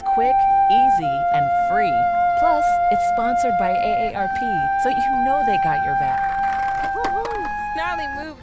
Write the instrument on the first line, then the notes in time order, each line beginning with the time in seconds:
flute
0.00 G5
1.01 F5
4.13 G5
7.23 G#5